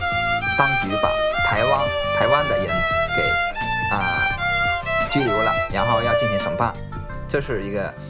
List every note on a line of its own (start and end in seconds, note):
0.00 0.41 F5
0.41 0.85 G5
0.89 1.32 D#5
1.32 1.54 F5
1.56 1.78 D#5
1.78 2.66 D5
2.68 3.07 E5
3.07 3.52 F5
3.55 3.99 A5
4.00 4.37 G5
4.37 4.81 F5
4.85 5.07 E5
5.09 5.19 F5
5.19 5.26 G5
5.26 5.70 E5
5.76 6.65 D5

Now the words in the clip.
当局把台湾。台湾的人给啊拘留了，然后要进行审判，这是一个